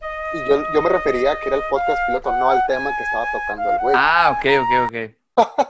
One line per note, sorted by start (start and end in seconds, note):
0.01 1.74 D#5
1.74 2.19 F5
2.24 2.67 F#5
2.67 3.56 G#5
3.56 3.77 F5
3.77 3.99 F#5
3.99 4.43 G#5
4.47 4.89 A#5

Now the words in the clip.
Y yo, yo me refería a que era el podcast piloto, no al tema que estaba tocando el güey. Ah, ok, ok, ok.